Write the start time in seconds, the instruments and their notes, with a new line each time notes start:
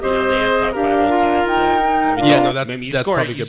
0.00 bassoon C4, clarinet G4, oboe C5, flute D#5
0.36 clarinet G#4
0.72 bassoon D4, clarinet G4, oboe A#4, flute F5
1.08 clarinet F4
1.45 bassoon D#4, flute G5
1.81 clarinet D#4
2.15 bassoon D4, clarinet F4, flute F5